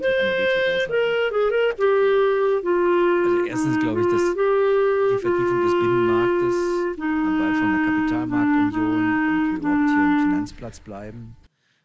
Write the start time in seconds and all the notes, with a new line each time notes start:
0.00 C5
0.89 A#4
1.31 G#4
1.50 A#4
1.77 G4
2.62 F4
3.48 D#4
3.92 F4
4.34 G4
5.21 F4
6.97 D#4
8.27 D4
8.70 D#4
9.60 D4